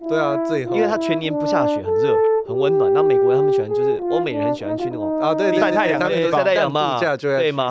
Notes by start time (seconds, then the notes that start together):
0.00 E4
0.64 F4
0.91 E4
1.23 D4
1.83 A4
2.45 G4
3.67 G#4
3.98 F4
4.29 D4
4.62 D#4
4.78 F4
4.90 D#4